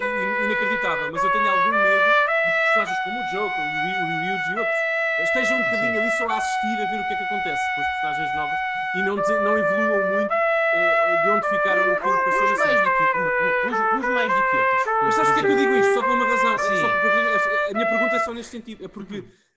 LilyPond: \new Staff \with { instrumentName = "trumpet" } { \time 4/4 \tempo 4 = 105 b'2 cis''4 d''4 | e''4 fis''2. | e''2. fis''4~ | fis''1 |
d''2 e''2 | d''4 c''4 d''8 c''8 b'4 | a'8 b'8 c''4 a'4 g'4 | c''4 d''2 e''4 | }